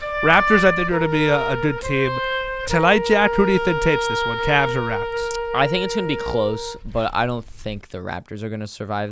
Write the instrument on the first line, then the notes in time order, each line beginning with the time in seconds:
oboe
0.00 D5
0.91 A#4
1.82 C5
2.69 A#4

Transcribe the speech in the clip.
Raptors, I think, are going to be a, a good team. Tonight, Jack, who do you think takes this one? Cavs or Raps? I think it's gonna be close, but I don't think the Raptors are gonna survive